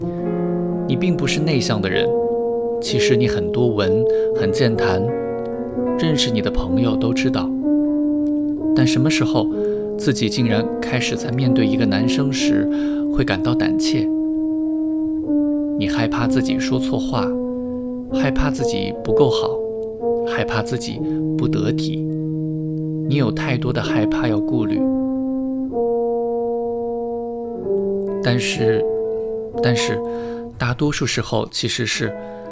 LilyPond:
\new Staff \with { instrumentName = "tuba" } { \time 4/4 \tempo 4 = 63 f2 ais4 gis4 | a4 ais4 b4 c'4 | d'4 dis'4 gis4 ais4 | c'4 d'4 dis'2 |
d'4 c'4 b4 c'8 ais8 | a4 ais4 dis2~ | dis4 dis'4 c'4 ais4~ | ais4 g4 a4 ais4 | }